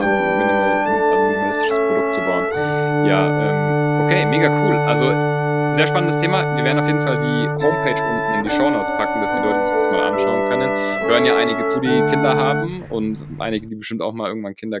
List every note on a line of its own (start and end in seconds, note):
0.00 0.84 G3
0.00 1.67 D4
0.00 0.85 B4
0.00 0.85 G5
0.84 2.53 A3
0.84 9.29 A4
0.84 1.70 A5
1.67 2.51 C#4
1.67 2.51 E5
2.51 7.60 D3
2.51 7.59 D4
2.51 7.58 F#5
7.59 8.44 C#4
7.59 8.44 E4
7.59 8.44 A5
8.45 11.00 D4
8.45 8.84 D4
8.45 10.12 F#5
8.84 9.26 C#4
9.29 9.71 B3
9.29 10.98 B4
9.71 10.13 A3
10.12 10.98 G3
10.12 11.81 E5
10.99 11.83 A3
10.99 11.84 C#4
10.99 12.68 A4
11.83 12.67 D3
11.83 12.68 A3
11.83 12.68 F#5